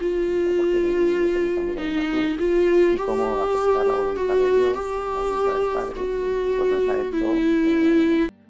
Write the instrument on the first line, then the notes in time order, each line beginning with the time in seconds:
viola
0.00 F4
1.77 D#4
2.39 F4
2.97 G4
4.16 F#4
4.74 G4
5.96 F#4
7.12 E4